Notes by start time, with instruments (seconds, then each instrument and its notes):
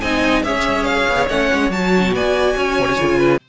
0.00 cello C4, viola D#4, violin D#5 G#5
0.43 cello C#4, viola G#4, violin C#5 E5
0.84 violin F5
1.08 cello B3
1.29 cello A3, viola C#4, violin F#5
1.53 cello G#3
1.69 cello F#3, viola F#4, violin A5
2.12 cello B3, violin D5 G#5
2.56 cello C#4, violin C#5
2.98 cello C#3, viola F4
3.18 violin B4